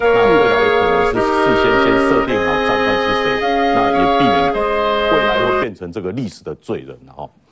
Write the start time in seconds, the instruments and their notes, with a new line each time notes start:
0.00 bassoon A#3, clarinet A#4, oboe C#5, flute F5
0.57 clarinet G#4
1.13 bassoon D#4, clarinet G4, oboe A#4, flute D#5
1.68 bassoon C#4
2.25 bassoon C4, clarinet G#4, oboe D#5, flute G#5
3.40 bassoon C#4, flute F5
3.93 oboe C#5
4.53 bassoon G#3, oboe C5, flute D#5
5.35 clarinet F#4